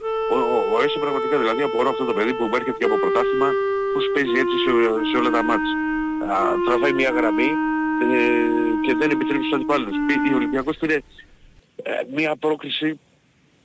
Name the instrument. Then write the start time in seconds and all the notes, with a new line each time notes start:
clarinet
0.00 A4
2.80 G4
4.23 F4
4.93 D#4
6.37 F4
7.06 D#4
9.87 D4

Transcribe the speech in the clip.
Ο, ο, ο Έσε πραγματικά δηλαδή απορώ αυτό το παιδί που έρχεται και από πρωτάθλημα, πώς παίζει έτσι σε, σε όλα τα μάτς. Α, τραβάει μια γραμμή ε, και δεν επιτρέπει στους αντιπάλους. Πή- Ο Ολυμπιακός πήρε ε, μια πρόκριση